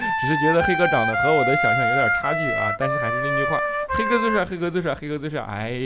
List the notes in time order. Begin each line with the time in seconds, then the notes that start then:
0.00 A5
0.59 G5
1.13 F5
2.22 E5
2.80 D5
3.88 C5